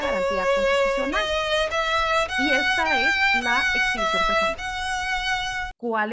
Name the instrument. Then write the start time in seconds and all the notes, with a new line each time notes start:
violin
0.00 C#5
1.12 D#5
1.71 E5
2.28 F#5
2.84 G5
3.41 F#5
3.97 E5
4.58 F#5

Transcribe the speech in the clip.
garantía constitucional. Y esta es la exhibición personal. ¿Cuál